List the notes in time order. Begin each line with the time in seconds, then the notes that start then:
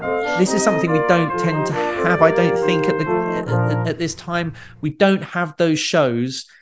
0.00 A3 C4 D#5 F5
0.23 B3 D4 D5
0.45 C4 D#4 G4 D#5
0.67 A4
0.86 A#3 F4 A#4 D5
1.28 F3 A4 C5
1.53 D#4 G4
1.72 A#3 D4 F4 D5
1.95 A3 C4
2.16 G3 A#3 G4
2.38 F3
2.60 D#3 C5
3.04 F3 A3 F4
3.25 D#4
3.46 A#2 F3 D4 A#4